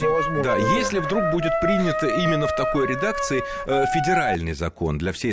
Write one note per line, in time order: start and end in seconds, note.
0.00 0.45 C#5
0.45 0.91 C5
0.92 1.12 C#5
1.12 1.35 D#5
1.39 1.83 E5
1.83 2.74 D#5
2.74 3.66 C#5
3.68 4.35 F#5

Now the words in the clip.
Невозможно, да, да, если вдруг будет принят именно в такой редакции федеральный закон для всей